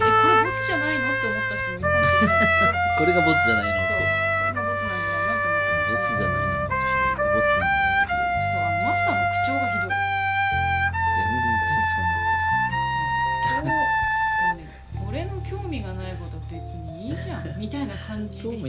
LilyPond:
\new Staff \with { instrumentName = "trumpet" } { \time 4/4 \tempo 4 = 132 a'4 c''2. | d''4 e''4 f''2 | e''2 d''2~ | d''2~ d''8. c''4 d''16~ |
d''8. g''4 f''2~ f''16~ | f''4.~ f''16 g''2~ g''16 | a''1 | ais''2 a''2 | }